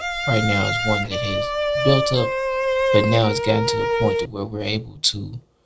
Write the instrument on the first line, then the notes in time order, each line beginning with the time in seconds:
violin
0.00 F5
1.11 D5
2.15 C5
3.22 A#4